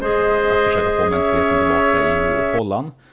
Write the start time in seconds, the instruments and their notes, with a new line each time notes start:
0.00 bassoon G#3, clarinet G#4, oboe C5, flute D#5
1.10 bassoon C#4, oboe C#5, flute E5